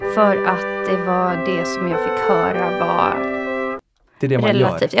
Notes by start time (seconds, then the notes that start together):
0.00 G3 G4 B4 D5
1.26 C4 C5 E5
1.89 B3 A4 F#5
2.21 A3
2.51 B3 G4 D5 G5
3.13 C4 E5
3.45 C5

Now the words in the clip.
För att det var det som jag fick höra var Det är det man relativt, gör.